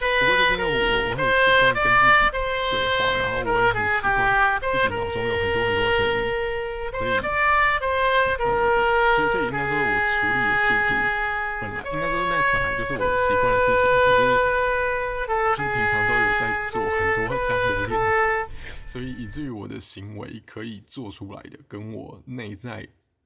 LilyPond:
\new Staff \with { instrumentName = "oboe" } { \time 4/4 \tempo 4 = 104 b'4 ais'4 c''4 d''4 | c''2 ais'8 gis'8 g'4 | c''8 ais'2.~ ais'8 | c''8 d''4 c''4 ais'4.~ |
ais'8 gis'2.~ gis'8~ | gis'8 cis''2 b'4.~ | b'2~ b'8 a'8 gis'4~ | gis'4 a'4 b'4 a'4 | }